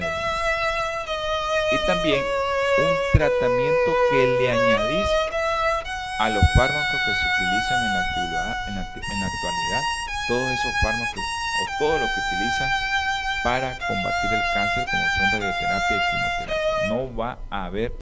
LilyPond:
\new Staff \with { instrumentName = "violin" } { \time 4/4 \tempo 4 = 113 e''2 dis''2 | cis''2 b'2~ | b'8 cis''8 dis''4 e''4 fis''4~ | fis''1~ |
fis''4 ais''2 gis''4~ | gis''4 ais''4 g''2~ | g''2 f''2 | g''4 f''2 dis''4 | }